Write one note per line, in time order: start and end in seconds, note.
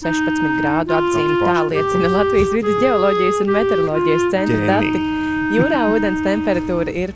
0.02 0.85 D#4
0.85 1.72 F4
1.72 2.58 G4
2.60 3.45 G#4
3.45 3.89 G4
3.91 4.34 F4
4.34 6.94 D#4